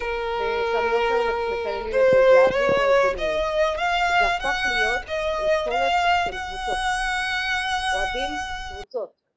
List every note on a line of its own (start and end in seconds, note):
0.00 1.88 A#4
1.92 2.51 C5
2.51 3.14 C#5
3.18 3.77 D#5
3.77 4.39 F5
4.39 5.02 F#5
5.07 5.70 D#5
5.70 6.31 F5
6.31 8.84 F#5